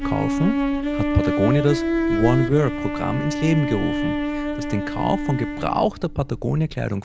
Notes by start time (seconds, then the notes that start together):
0.00 C#4
0.83 D4
1.67 E4
2.53 D4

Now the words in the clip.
kaufen, hat Patagonia das One Wear Programm ins Leben gerufen, das den Kauf von gebrauchter Patagonia-Kleidung